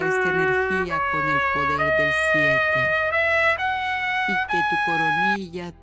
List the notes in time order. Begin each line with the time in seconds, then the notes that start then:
0.00 F#4
0.90 C#5
1.78 D#5
3.11 E5
3.58 F#5
4.48 G#5